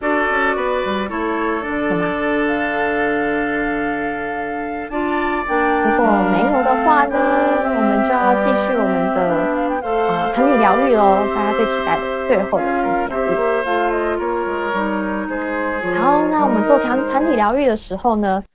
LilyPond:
<<
  \new Staff \with { instrumentName = "flute" } { \time 4/4 \tempo 4 = 110 d''2 cis''4 d''4~ | d''8 f''2.~ f''8~ | f''4 a''4 g''4 f''4~ | f''4 d''4 e''4 d''4 |
e''4. f''16 g''16 f''2 | e''2. f''4 | e''4 f''8 dis''8 cis''2 | c''4 cis''4 dis''4 c''4 | }
  \new Staff \with { instrumentName = "oboe" } { \time 4/4 a'4 b'4 a'2~ | a'1~ | a'4 d''2 ais'4 | a'4 g'2.~ |
g'2 c''4 d''4 | c''2. gis'8 ais'8 | c''2 ais'2 | gis'2 ais'4. gis'8 | }
  \new Staff \with { instrumentName = "clarinet" } { \time 4/4 fis'2 e'4 d'4~ | d'1~ | d'4 f'4 d'2 | c'4 d'4 c'4 g4 |
c'4 d'4 a'4 g'4~ | g'2. f'4 | g'4 f'2 dis'4~ | dis'4 f'4 dis'2 | }
  \new Staff \with { instrumentName = "bassoon" } { \time 4/4 d'8 cis'8 b8 g8 a4 d4~ | d1~ | d4 d'4 ais4 g4 | a4 b4 c'4 b4 |
c'4 b4 a4 b4 | c'2. cis'4 | c'8 ais8 a4 ais8 gis8 g4 | gis4 f4 g8 dis8 gis4 | }
>>